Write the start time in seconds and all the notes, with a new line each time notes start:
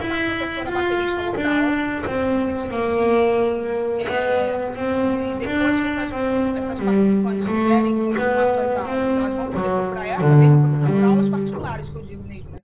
0.00 E4
0.65 F4
1.36 D4
2.06 C4
2.70 A#3
4.08 B3
4.75 C4
5.45 D4
6.11 C4
6.78 G3
7.47 A3
8.18 B3
8.85 C4
9.54 F#3
10.21 D3
10.86 G3